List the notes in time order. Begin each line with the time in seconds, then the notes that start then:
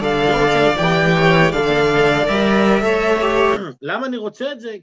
0.00 D3 A4 D5 F5
0.77 E3 G4 G5
1.15 C#5
1.51 D3 A4 D5 F5
2.25 G3 A#4 E5
2.80 A3 A4 C#5
3.20 G4